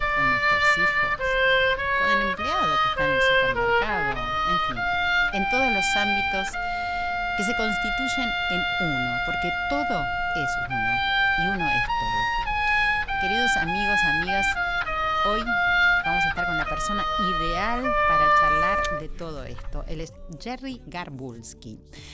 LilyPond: \new Staff \with { instrumentName = "oboe" } { \time 4/4 \tempo 4 = 101 d''2 c''4 cis''4 | dis''4 c''4 ais'8 gis'8 dis''4 | f''4 g''2 f''4~ | f''1~ |
f''2 g''4. gis''8 | ais''4 gis''4 g''4 gis''4 | g''8 f''8 dis''4 f''4 g''8 f''8 | dis''2 d''2 | }